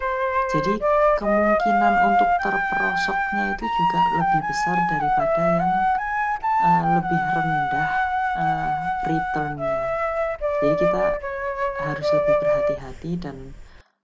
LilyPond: \new Staff \with { instrumentName = "flute" } { \time 4/4 \tempo 4 = 150 c''2 d''4 dis''4 | f''2 g''2~ | g''4 ais''4. g''8 gis''4~ | gis''8 fis''8 e''4 fis''4 gis''4 |
a''4 g''8 fis''2~ fis''8~ | fis''1 | e''2 d''2 | cis''2 d''2 | }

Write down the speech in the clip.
Jadi kemungkinan untuk terperosoknya itu juga lebih besar daripada yang uh, lebih rendah uh, returnnya. Jadi kita harus lebih berhati-hati dan